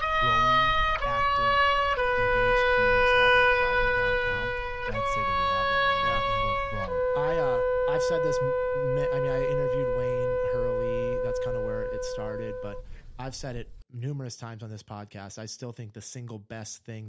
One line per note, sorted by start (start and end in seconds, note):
0.00 0.98 D#5
1.00 1.96 C#5
1.96 4.91 B4
4.93 6.88 C#5
6.88 12.77 B4